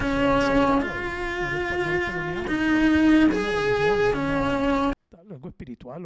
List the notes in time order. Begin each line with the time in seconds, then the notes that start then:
0.00 C#4
0.81 F4
2.47 D#4
3.31 G#4
4.13 C#4